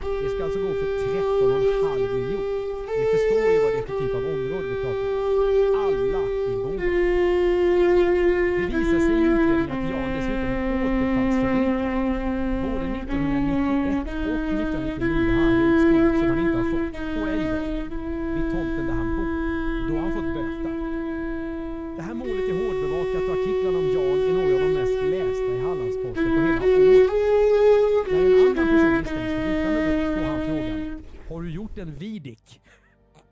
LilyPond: \new Staff \with { instrumentName = "viola" } { \time 4/4 \tempo 4 = 62 g'2. a'4 | g'2. f'4~ | f'4 e'4 c'2~ | c'4. cis'4 dis'4 e'8~ |
e'4. dis'4 e'4.~ | e'2. fis'4~ | fis'2. e'8 fis'8 | gis'4 fis'8 e'8 dis'2 | }